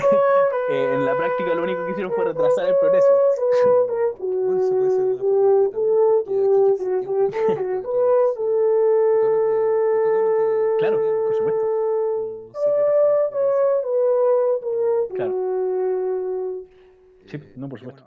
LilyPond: \new Staff \with { instrumentName = "horn" } { \time 4/4 \tempo 4 = 115 cis''4 b'2. | ais'8 b'8 cis''4. b'4 ais'8 | fis'2 g'4 a'4 | g'4 fis'8 g'8 a'8 fis'8 b'4 |
a'1~ | a'1 | d''4. cis''4 b'4. | ais'4 fis'2. | }